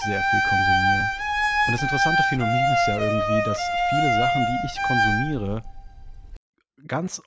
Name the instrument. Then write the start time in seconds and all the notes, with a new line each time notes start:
violin
0.00 G5
1.19 G#5
1.77 G5
2.40 F5
2.98 D#5
3.57 F5
4.74 G5